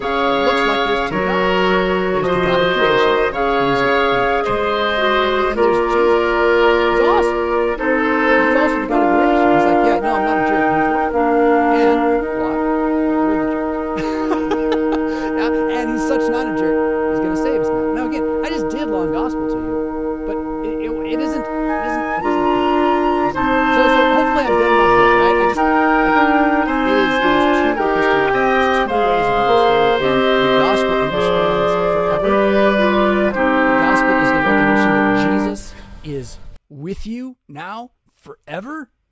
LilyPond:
<<
  \new Staff \with { instrumentName = "flute" } { \time 4/4 \tempo 4 = 54 f''4 cis''4 dis''4 f''4 | dis''4 d''2 c''4 | f''4 g''4 f''4 g''4~ | g''1~ |
g''2.~ g''8 gis''8 | ais''4 a''4 ais''4 g''4 | gis''4 g''4 f''4 dis''4 | d''2 c''4 ais'4 | }
  \new Staff \with { instrumentName = "oboe" } { \time 4/4 cis''4 ais'4 c''4 cis''4 | c''4 ais'2 a'4 | ais'1~ | ais'1~ |
ais'1~ | ais'4 c''4 d''4 ais'4 | c''4 ais'8 dis''8 c''2~ | c''4 b'4 g'2 | }
  \new Staff \with { instrumentName = "clarinet" } { \time 4/4 gis'4 fis'2 gis'4~ | gis'8 fis'8 f'2 dis'4 | f'4 dis'4 d'4 dis'4~ | dis'1~ |
dis'1 | f'4 dis'4 f'4 dis'4~ | dis'8 f'8 g'4 gis'4 g'4 | gis'4 g'8 f'8 dis'4 d'4 | }
  \new Staff \with { instrumentName = "bassoon" } { \time 4/4 cis4 fis4 f8 dis8 cis4 | gis4 ais2 c'4 | d'4 dis'4 ais4 dis'4~ | dis'4 dis2.~ |
dis2. dis'4 | d'4 c'4 ais4 dis'8 d'8 | c'8 d'8 dis'8 c'8 gis8 ais8 c'4 | f4 g4 c'4 g4 | }
>>